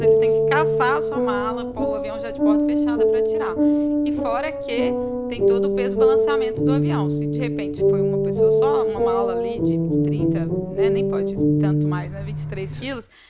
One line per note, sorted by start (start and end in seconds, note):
0.00 1.14 A3
1.14 1.74 B3
1.78 2.38 C#4
2.38 2.96 D4
2.96 3.56 A3
3.56 4.16 D4
4.16 4.76 C#4
4.76 5.36 B3
5.39 5.95 G3
5.95 6.55 A3
6.56 7.76 D3
7.78 8.35 G3
8.35 8.95 A3
8.97 9.57 A#3
9.58 9.88 E3
9.88 10.18 D3
10.19 10.49 E3
10.50 10.75 F#3
10.75 11.35 G3
11.36 11.96 D3